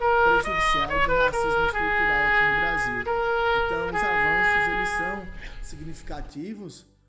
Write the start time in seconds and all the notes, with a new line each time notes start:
0.00 A#4
0.44 D#5
0.89 C#5
1.08 B4
1.32 A#4
1.73 G#4
3.05 A#4
3.92 G#4